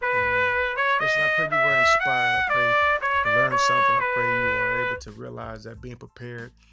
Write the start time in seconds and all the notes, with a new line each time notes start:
0.01 B4
0.76 C#5
0.99 D#5
1.50 E5
2.00 F#5
2.49 D5
3.01 C#5
3.24 D5
3.50 C#5
4.00 B4